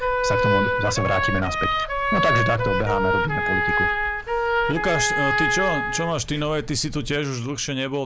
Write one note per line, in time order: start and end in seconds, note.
0.00 0.94 B4
0.94 1.42 C#5
1.43 1.88 D#5
1.88 2.58 C#5
2.58 2.82 B4
2.86 3.28 A#4
3.28 4.23 G#4
4.26 4.74 A#4
4.74 6.16 G#4